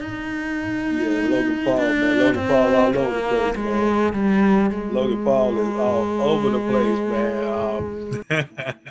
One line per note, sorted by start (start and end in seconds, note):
0.00 1.76 D#4
1.77 2.34 D4
2.34 2.93 C4
2.95 3.54 A#3
3.55 4.12 G#3
4.12 4.70 G3
4.70 8.22 G#3